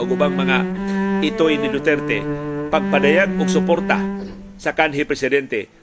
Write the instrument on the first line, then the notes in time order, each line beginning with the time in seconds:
cello
0.00 F#3
0.76 G3
1.26 A3
1.77 D3
2.71 G3
3.24 F#3
3.77 G3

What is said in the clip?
o ubang mga itoy ni Duterte pagpadayag og suporta sa kanhi presidente